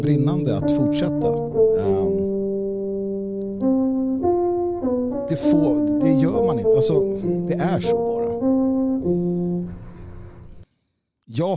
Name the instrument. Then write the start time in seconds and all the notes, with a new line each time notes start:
tuba
0.00 D3
0.61 D4
1.21 A#3
1.54 A3
1.82 G3
3.60 C4
4.22 F4
4.81 B3
5.10 C#4
5.42 D4
5.99 C4
6.33 A#3
6.62 A3
6.91 G3
7.23 F3
7.83 A#3
8.41 C4
9.04 F3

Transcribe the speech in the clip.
brinnande att fortsätta? Um, det, får, det gör man inte. Alltså, det är så bara. Jag